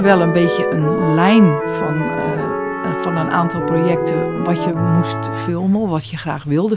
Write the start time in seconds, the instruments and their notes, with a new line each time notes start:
0.00 tuba F#3, trombone A3, horn F#4, trumpet D5
0.39 tuba G#3, trombone B3
0.77 tuba A3, trombone C#4, horn E4
0.83 trumpet C#5
0.99 trombone D4
1.17 trombone E4, horn A4
1.57 tuba E3, trumpet B4
1.97 trombone D4, horn G#4
2.36 tuba F#3, trombone C#4, trumpet A4
2.80 horn F#4
3.15 tuba C#3, horn E4
3.55 tuba D3, trombone B3, horn F#4
3.94 tuba E3, trumpet G#4
4.35 trombone C#4, horn E4
4.55 trombone D4
4.72 tuba A2, trombone C#4, trumpet A4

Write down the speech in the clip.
wel een beetje een lijn van, uh, van een aantal projecten wat je moest filmen wat je graag wilde